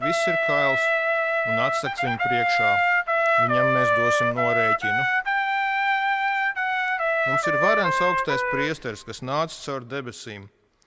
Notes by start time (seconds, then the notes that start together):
0.00 E5
1.84 G5
1.97 F5
2.06 G5
2.19 F5
3.06 E5
3.48 D5
4.36 E5
4.80 F#5
5.25 G5
6.55 F#5
6.99 E5
7.42 D5
7.84 C5
8.28 B4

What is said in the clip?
Viss ir kails un atsakts viņa priekšā. Viņam mēs dosim norēķinu. Mums ir varens augstais priesteris, kas nāca caur debesīm.